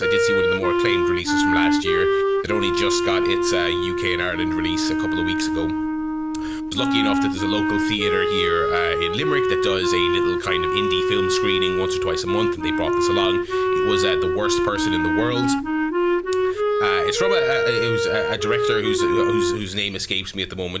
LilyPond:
\new Staff \with { instrumentName = "clarinet" } { \time 4/4 \tempo 4 = 98 ais'4 f'4 d'4 g'4 | f'2. dis'4~ | dis'2. cis'4 | dis'4 gis'2 fis'4 |
f'4 fis'2. | f'8 dis'8 f'4 fis'4. f'8 | dis'4 cis'8 dis'8 f'8 fis'8 gis'4 | ais'2 gis'8. fis'16 f'4 | }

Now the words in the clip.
I did see one of the more acclaimed releases from last year that only just got its uh, UK and Ireland release a couple of weeks ago. Was lucky enough that there's a local theatre here uh, in Limerick that does a little kind of indie film screening once or twice a month, and they brought this along. It was uh, The Worst Person in the World. Uh, it's from a, a it was a, a director whose whose whose name escapes me at the moment.